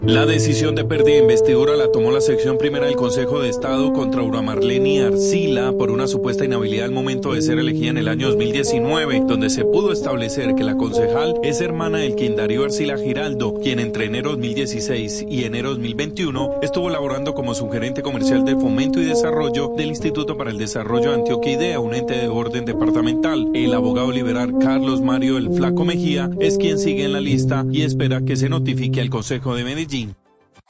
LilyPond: \new Staff \with { instrumentName = "tuba" } { \time 4/4 \tempo 4 = 66 a,4 a2 b4 | c'4 g2. | dis4 gis8 ais8 c'8 gis8 cis'8 c'8 | ais4 gis2.~ |
gis2 cis'2 | c'4 ais4 gis4 ais4~ | ais4 dis'4 b4 c'4 | f4 g4 c2 | }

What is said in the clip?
La decisión de pérdida de investidura la tomó la sección primera del Consejo de Estado contra Aura Marleni Arcila por una supuesta inhabilidad al momento de ser elegida en el año 2019, donde se pudo establecer que la concejal es hermana del Quindario Arcila Giraldo, quien entre enero 2016 y enero 2021 estuvo laborando como subgerente comercial de fomento y desarrollo del Instituto para el Desarrollo de Antioquia Idea, un ente de orden departamental. El abogado liberal Carlos Mario el Flaco Mejía es quien sigue en la lista y espera que se notifique al Consejo de Medellín.